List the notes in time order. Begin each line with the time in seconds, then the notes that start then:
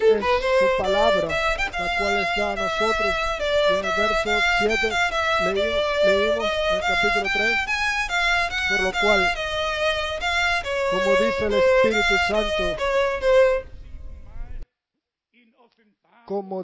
0.00 A4
0.21 B4
0.40 C5
0.84 D5
1.29 E5
1.57 G5
1.72 F5
2.55 E5
3.39 D5
3.83 E5
4.25 F5
4.69 G5
4.90 F5
5.11 E5
5.55 D5
6.39 D#5
6.81 F5
7.24 G5
7.66 G#5
8.08 F5
8.50 F#5
8.93 F5
9.35 D#5
10.20 F5
10.63 C#5
11.50 C5
11.90 F5
12.34 D#5
12.78 C#5
13.20 C5